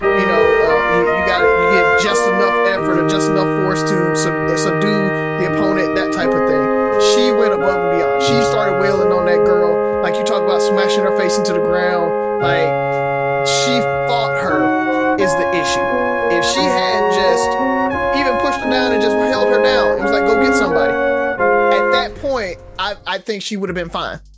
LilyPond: <<
  \new Staff \with { instrumentName = "trumpet" } { \time 4/4 \tempo 4 = 87 dis''4 d''8 dis''8 f''4 d''4 | dis''1~ | dis''2. f''4~ | f''4 dis''2.~ |
dis''2 f''2~ | f''4 fis''4 gis''2 | ais''2 gis''2~ | gis''4 f''4 fis''4 f''4 | }
  \new Staff \with { instrumentName = "horn" } { \time 4/4 ais'2 c''4 ais'4~ | ais'1~ | ais'4 c''2 cis''4~ | cis''4 c''2.~ |
c''2 cis''2~ | cis''4. c''8 cis''2~ | cis''2. gis'4 | c''4 gis'4 cis''4 c''4 | }
  \new Staff \with { instrumentName = "trombone" } { \time 4/4 g'4 f'2. | g'1~ | g'4 gis'2.~ | gis'1~ |
gis'1~ | gis'4 fis'4 f'2 | fis'2 f'4 dis'4~ | dis'4 cis'2 f'4 | }
  \new Staff \with { instrumentName = "tuba" } { \time 4/4 g8 a8 ais4 a4 ais4 | dis1 | dis'4 c'4 gis4 cis'4 | cis4 gis2.~ |
gis2 cis2~ | cis4 dis'4 cis'4 b8 ais8 | fis8 gis8 ais8 c'8 cis'4 c'4 | gis4 cis'8 c'8 ais4 gis4 | }
>>